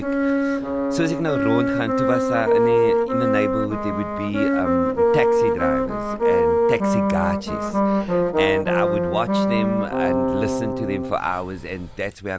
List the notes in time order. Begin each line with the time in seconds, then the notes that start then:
0.00 C#4
0.60 C#3
1.23 C#4
1.85 C4
2.44 A#3
3.06 C4
3.69 G#3
4.32 C#4
4.63 C4
4.95 A#3
5.56 C4
5.87 G#3
6.18 A#3
6.78 G3
7.45 G#3
7.72 G3
8.07 F3
8.31 D#3
8.64 F3
9.26 G3
9.89 C3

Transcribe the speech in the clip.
ek soos ek nou rondgaan, toe was daar in die, in the neighborhood there would be um, taxi drivers and taxi gachis. And I would watch them and listen to them for hours, and that's where I